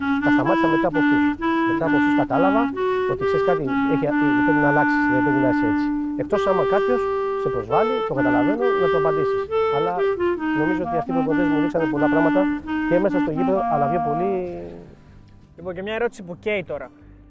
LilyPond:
\new Staff \with { instrumentName = "clarinet" } { \time 4/4 \tempo 4 = 133 cis'8 d'8 e'4 d'4 e'4 | d'4 cis'4 fis'4 g'4 | cis'4 d'2.~ | d'2 g'2~ |
g'4 a'4 d'4 g'4~ | g'4 a'4 g'8 f'8 dis'4 | ais8 c'8 d'4 dis'8 d'4. | dis'4 d'8 c'8 ais2 | }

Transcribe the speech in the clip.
τα σταμάτησα μετά από αυτούς. Μετά από αυτούς κατάλαβα ότι ξέρεις κάτι, έχει, ε, δεν πρέπει να αλλάξεις, δεν πρέπει να είσαι έτσι. Εκτός άμα κάποιος σε προσβάλλει, το καταλαβαίνω, να το απαντήσεις. Αλλά νομίζω ότι αυτοί οι προπονητές μου δείξανε πολλά πράγματα και μέσα στο γήπεδο, αλλά πιο πολύ. Λοιπόν, και μια ερώτηση που καίει τώρα.